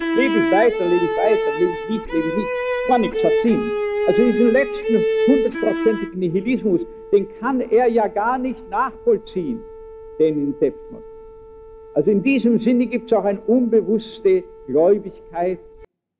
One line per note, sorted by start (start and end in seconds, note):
0.00 0.67 E4
0.67 2.05 A4
2.08 3.12 B4
3.13 3.47 A4
3.48 4.82 G#4
4.82 5.51 A4
5.53 6.22 E4
6.22 15.85 A4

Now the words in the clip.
Lebe ich weiter, lebe ich weiter, lebe ich nicht, lebe ich nicht. Gar nichts hat Sinn. Also diesen letzten hundertprozentigen Nihilismus, den kann er ja gar nicht nachvollziehen, den ihn Selbstmord bringt. Also in diesem Sinne gibt es auch eine unbewusste Gläubigkeit,